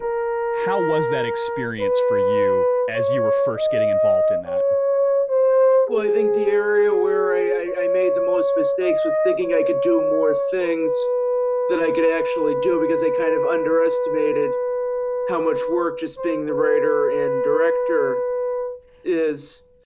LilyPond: \new Staff \with { instrumentName = "horn" } { \time 4/4 \tempo 4 = 102 ais'2. b'4~ | b'4 cis''4 dis''4. cis''8~ | cis''4 c''4 gis'2~ | gis'4 cis''2 dis''4 |
cis''2 b'2~ | b'1~ | b'2.~ b'8 c''8 | b'1 | }